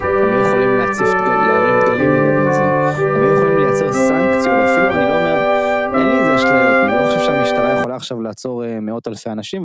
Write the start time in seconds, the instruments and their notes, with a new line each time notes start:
0.00 tuba G3, trombone G4, horn B4, trumpet D5
0.97 tuba F#3, trombone A4, horn A4
1.48 horn B4
1.97 tuba D3, trombone G4, horn C5
2.45 trombone F#4
2.96 tuba G3, trombone G4, horn B4
3.92 tuba C4, horn C5, trumpet E5
4.43 trumpet F5
4.90 tuba B3, horn D5, trumpet G5
5.90 tuba C4, horn C5, trumpet E5
6.41 trumpet F5
6.88 tuba B3, horn D5, trumpet G5